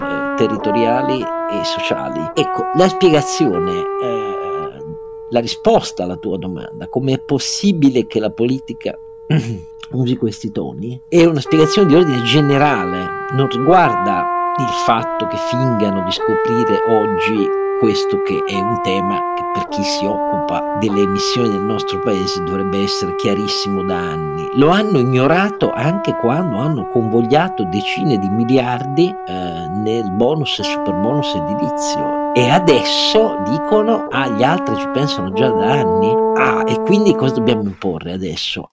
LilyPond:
\new Staff \with { instrumentName = "trombone" } { \time 4/4 \tempo 4 = 51 cis'8 d'8 e'4 fis'4 g'4 | a'1~ | a'4.~ a'16 g'2 f'16~ | f'8. e'4 a'4 g'4 f'16~ |
f'8. d'4 g'2~ g'16~ | g'4.~ g'16 e'4 fis'4~ fis'16~ | fis'2 d'2~ | d'4 cis'4 a2 | }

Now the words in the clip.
eh, territoriali e sociali. Ecco, la spiegazione eh, la risposta alla tua domanda, come è possibile che la politica usi questi toni, è una spiegazione di ordine generale, non riguarda il fatto che fingano di scoprire oggi questo che è un tema che per chi si occupa delle emissioni del nostro paese dovrebbe essere chiarissimo da anni. Lo hanno ignorato anche quando hanno convogliato decine di miliardi eh, nel bonus e super bonus edilizio. E adesso dicono ah gli altri ci pensano già da anni? Ah e quindi cosa dobbiamo imporre adesso?